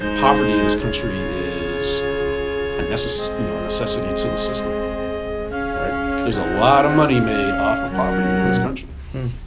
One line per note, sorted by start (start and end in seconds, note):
0.00 0.79 G#3
0.00 0.77 D#4
0.00 7.90 G#4
0.00 0.78 C5
0.77 3.15 C#3
0.77 3.14 F4
0.77 3.16 C#5
3.16 5.50 G#3
3.16 5.52 C4
3.16 5.50 D#5
5.50 6.29 C#4
5.50 6.31 C#4
5.50 6.29 F5
6.31 7.09 C4
6.31 7.10 D#4
6.31 7.11 F#5
7.09 7.88 C#4
7.09 8.67 C#4
7.09 7.90 F5
7.90 8.67 F#3
7.90 8.67 A#4
7.90 8.67 F#5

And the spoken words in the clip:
poverty in this country is a necess- you know a necessity to the system. Right? There's a lot of money made off of poverty in this Mm. country, Mm.